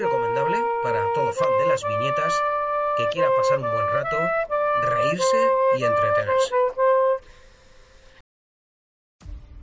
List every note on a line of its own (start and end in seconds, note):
0.00 1.34 A#4
1.35 1.79 C5
1.81 3.15 D5
3.15 3.60 C5
3.60 4.02 D5
4.02 4.47 E5
4.48 5.15 D5
5.18 5.79 C5
5.79 6.24 D5
6.25 6.48 C5
6.49 6.72 B4
6.76 7.21 C5